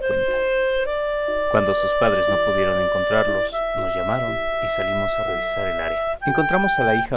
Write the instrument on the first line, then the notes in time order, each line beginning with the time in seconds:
clarinet
0.00 C5
0.85 D5
3.51 E5
6.20 G5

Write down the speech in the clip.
cuenta. Cuando sus padres no pudieron encontrarlos, nos llamaron y salimos a revisar el área. Encontramos a la hija